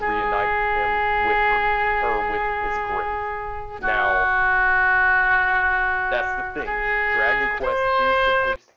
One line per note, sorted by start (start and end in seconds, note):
0.00 3.81 G#4
3.81 6.65 F#4
6.65 7.60 G#4
7.62 8.56 C5